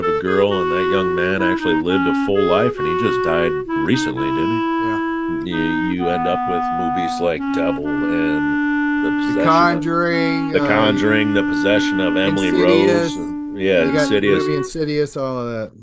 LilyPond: \new Staff \with { instrumentName = "clarinet" } { \time 4/4 \tempo 4 = 131 a'8 gis'8 fis'2 e'8 dis'8 | cis'4 gis'4 fis'2 | e'8 dis'8 e'2. | dis'4 b2. |
cis'4 d'2.~ | d'2 cis'4 d'4~ | d'1~ | d'2 cis'4 fis'4 | }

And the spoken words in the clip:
of a girl, and that young man actually lived a full life, and he just died recently, didn't he? Yeah. You you end up with movies like Devil and the The possession, of- Conjuring. the uh, Conjuring, the possession of Emily Insidious. Rose, yeah, You Insidious, movie Insidious, all of that.